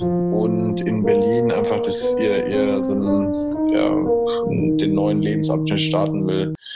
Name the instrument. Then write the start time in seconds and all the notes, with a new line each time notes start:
tuba
0.00 F3
1.03 A#3
2.00 B3
2.51 C4
3.04 D4
3.53 D#4
4.05 A#3
4.57 D#3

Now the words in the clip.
und in Berlin einfach das ihr ihr so ein, ja, den neuen Lebensabschnitt starten will